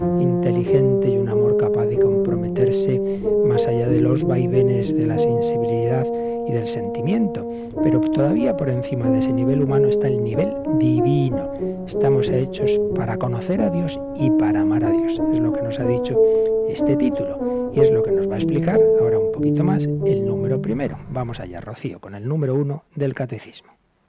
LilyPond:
\new Staff \with { instrumentName = "tuba" } { \time 4/4 \tempo 4 = 93 f4 g4 gis4 g8 f8 | g4 gis8 ais8 dis8 f8 g8 dis8 | ais1 | dis'4 cis'4 c'4 gis4 |
cis'8 dis'8 f'8 cis'8 fis8 gis8 fis8 gis8 | fis4 cis'4 dis'4 e'8 dis'8 | cis'8 b8 a4 d'8 cis'8 b8 a8 | g8 e8 a4 d4 g4 | }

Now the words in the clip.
inteligente y un amor capaz de comprometerse más allá de los vaivenes de la sensibilidad y del sentimiento. Pero todavía por encima de ese nivel humano está el nivel divino. Estamos hechos para conocer a Dios y para amar a Dios. Es lo que nos ha dicho este título. Y es lo que nos va a explicar ahora un poquito más el número primero. Vamos allá, Rocío, con el número uno del catecismo.